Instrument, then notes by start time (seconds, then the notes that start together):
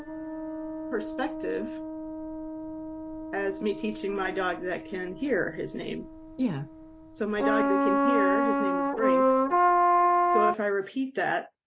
trombone
0.00 D#4
7.39 C#4
8.98 C4
9.50 F4